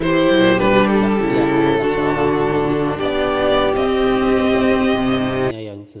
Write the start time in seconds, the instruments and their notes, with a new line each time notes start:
0.00 cello E3, viola E4, violin G4 C5
0.29 cello F#3
0.58 cello G3, viola D4, violin B4
0.87 violin A4
1.19 cello C#3, viola E4
1.80 cello D3, viola D4, violin F#4
2.97 cello B3, violin G4 D5
3.74 viola C4, cello C4, violin D#5
4.97 cello C3